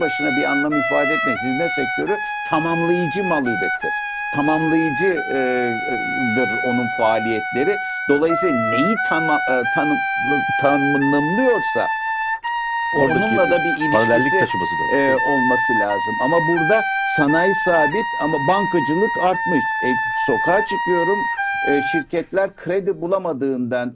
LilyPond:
\new Staff \with { instrumentName = "trumpet" } { \time 4/4 \tempo 4 = 87 fis''4 e''4 fis''4 gis''4~ | gis''4 fis''8 gis''2 fis''8~ | fis''1 | e''4 fis''4 g''2 |
a''2 ais''4 g''4 | a''4 ais''4 a''4 ais''4 | g''4 a''4 ais''2 | a''2 ais''4 g''4 | }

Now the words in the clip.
başına bir anlam ifade etmez. Hizmet sektörü tamamlayıcı mal üretir. Tamamlayıcıdır onun faaliyetleri. Dolayısıyla neyi tam, tanım, tanımlıyorsa Oradaki onunla da bir ilişkisi taşıması lazım. e, olması lazım. Ama burada sanayi sabit ama bankacılık artmış. E, sokağa çıkıyorum e, şirketler kredi bulamadığından